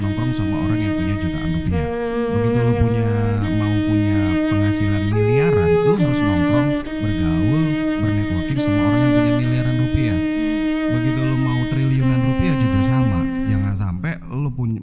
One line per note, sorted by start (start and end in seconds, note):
0.00 1.71 D#4
1.71 3.42 A#3
3.42 5.11 D#4
5.11 5.96 G#4
5.97 6.83 D4
6.85 8.55 D#4
8.55 9.41 D4
9.41 11.98 D#4
12.00 13.71 C4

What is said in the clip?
nongkrong sama orang yang punya jutaan rupiah. Begitu lu punya mau punya penghasilan miliaran, lu harus nongkrong, bergaul, bernetworking sama orang yang punya miliaran rupiah. Begitu lu mau triliunan rupiah juga sama. Jangan sampai lu punya,